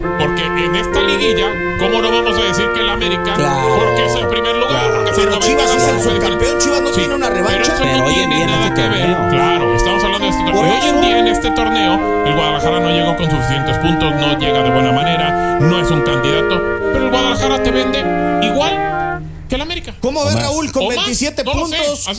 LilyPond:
<<
  \new Staff \with { instrumentName = "flute" } { \time 4/4 \tempo 4 = 100 c''2. d''4~ | d''4 c''2 d''4 | dis''4 f''4 d''2 | g''2. f''4 |
ais''4 a''8 g''8 f''4 g''4 | f''2 g''2 | f''2 d''2 | dis''2 f''4 g''4 | }
  \new Staff \with { instrumentName = "trumpet" } { \time 4/4 a'4. ais'8 c''4. ais'16 a'16 | ais'4 a'4 c''4 ais'4~ | ais'4 c''4 ais'2 | d''4 c''4. ais'8 a'4 |
d''4 c''4. ais'4. | c''4 ais'2. | c''4 a'4 ais'2~ | ais'4 gis'2 g'8 f'8 | }
  \new Staff \with { instrumentName = "viola" } { \time 4/4 f'1~ | f'1 | g'4 f'2.~ | f'2 e'4 f'4~ |
f'4 dis'4 f'4 dis'4~ | dis'4 d'4 dis'4. d'8 | c'4 f'2. | dis'8 cis'8 c'4 d'4 dis'4 | }
  \new Staff \with { instrumentName = "tuba" } { \time 4/4 f4. g8 a8 f8 ais4~ | ais4 f4 a4 ais4 | a8 g8 a4 ais2 | b4 c'4 c4 f4 |
ais4 c'4 d'4 dis'4 | gis4 ais4 dis4 dis'4 | a4 f4 ais4 gis4 | g4 gis8 g8 f4 dis4 | }
>>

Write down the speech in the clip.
Porque en esta liguilla, ¿cómo no vamos a decir que la América? Claro, porque es el primer lugar. claro. Pero Chivas es el subcampeón. Chivas no tiene una revancha. Pero eso Pero no hoy en tiene día en nada este que ver. torneo. Claro, estamos hablando de este torneo. Y hoy en día en este torneo, el Guadalajara no llegó con suficientes puntos, no llega de buena manera, no es un candidato. Pero el Guadalajara te vende igual que el América. ¿Cómo ves, Raúl, con O más, 27 no lo sé, puntos, es.